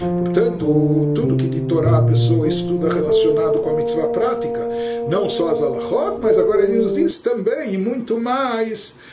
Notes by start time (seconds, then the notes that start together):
0.00 F3
0.61 D3
1.21 C3
1.82 A#2
2.43 F3
3.07 A3
3.63 A#3
6.22 A3
6.51 G3